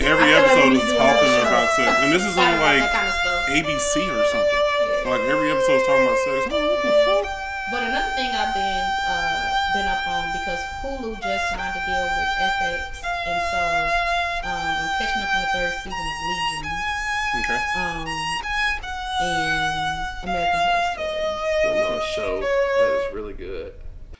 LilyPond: \new Staff \with { instrumentName = "violin" } { \time 4/4 \tempo 4 = 83 c''4 d''4 e''4 f''4~ | f''4 d''2 c''4~ | c''4 d''4 g''2~ | g''2.~ g''8 f''8 |
g''2 f''2 | g''2 ais''4 gis''4~ | gis''4 ais''8 gis''8 fis''2 | f''4 dis''2 cis''4 | }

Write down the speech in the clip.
Every I feel like episode is to do another talking about sex, and this is Sorry on like that kind of stuff. ABC or something. Yeah. Like every episode is talking about sex. I'm like, what the Mm-hmm. fuck? But another thing I've been uh been up on because Hulu just signed a deal with FX, and so um, I'm catching up on the third season of Legion Okay. um, and American Horror Story. You want to know a show that is really good?